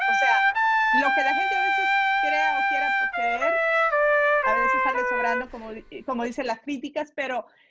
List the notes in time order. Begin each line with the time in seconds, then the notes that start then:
0.00 G5
0.54 A5
1.03 G5
3.12 F5
3.40 E5
3.91 D5
4.43 C5
4.93 B4